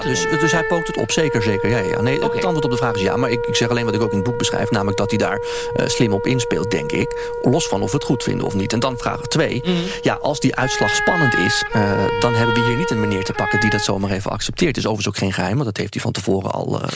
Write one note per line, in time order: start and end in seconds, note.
0.00 1.08 A4
1.08 10.61 A#4
10.61 11.70 G#4
11.70 13.33 A#4
13.34 13.89 G#4